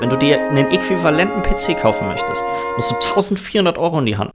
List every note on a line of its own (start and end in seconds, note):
0.00 1.08 C4
0.00 1.07 D#4
0.00 2.15 G#4
0.00 1.06 D#5
1.06 3.20 C#4
1.06 1.62 C#4
1.06 3.20 F5
1.62 2.15 D#4
2.15 3.20 F4
2.15 3.20 A#4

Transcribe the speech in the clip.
Wenn du dir einen äquivalenten PC kaufen möchtest, musst du 1400 Euro in die Hand